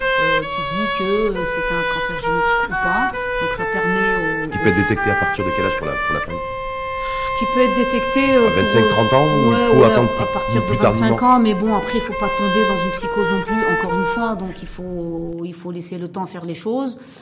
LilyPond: \new Staff \with { instrumentName = "oboe" } { \time 4/4 \tempo 4 = 134 c''4 cis''2 b'4~ | b'4 ais'4 fis'4 b'4 | a'2 gis'4 g'4 | c''4 d''4 c''2~ |
c''1~ | c''1~ | c''2 b'4 c''4~ | c''4 ais'4 a'4 ais'4 | }